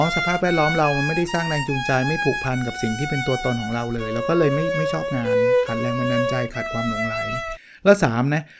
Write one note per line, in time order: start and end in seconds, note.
0.00 0.41 F5
0.44 0.82 F#5
0.82 1.24 G#5
1.26 1.67 A#5
1.67 2.51 G#5
2.51 3.98 F#5
3.98 5.24 C#5
5.24 5.65 B4
5.65 6.49 C#5
6.53 7.57 E5